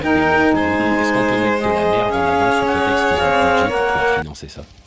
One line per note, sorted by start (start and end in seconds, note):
0.00 1.58 D#4
0.00 0.53 D#4
0.00 0.54 A#4
0.00 0.54 G5
0.53 2.08 G#3
0.53 2.11 C5
0.53 1.59 G#5
1.58 3.67 G#4
1.58 2.11 D#5
2.08 3.13 C#4
2.08 4.21 C#5
2.08 2.64 F5
2.66 3.17 F#5
3.17 3.70 C4
3.17 3.70 F5
3.67 4.22 A#3
3.67 4.19 A#4
3.67 4.22 F#5